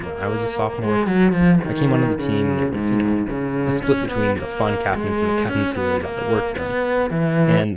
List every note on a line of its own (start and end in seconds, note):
0.01 0.82 A#3
0.82 1.07 G#3
1.07 1.32 F#3
1.32 1.59 F3
1.63 2.18 D#3
2.18 2.72 C#3
2.72 3.27 G#2
3.29 3.82 C#3
3.82 4.08 C#4
4.08 4.35 B3
4.38 4.93 A#3
4.94 5.48 G#3
5.48 5.75 C#4
5.75 6.00 B3
6.00 6.55 A#3
6.58 7.10 B3
7.10 7.64 E3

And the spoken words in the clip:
when I was a sophomore. I came onto the team and there was, you know, a split between the fun captains and the captains who really got the work done. And